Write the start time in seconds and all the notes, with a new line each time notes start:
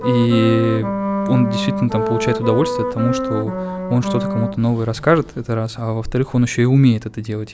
0.00 B3
0.28 C4
0.81 G3
1.88 A3
2.40 B3
2.95 C4
3.45 F#3
4.02 G3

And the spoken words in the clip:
И он действительно там получает удовольствие от тому, что он что-то кому-то новое расскажет, это раз, а во-вторых, он еще и умеет это делать.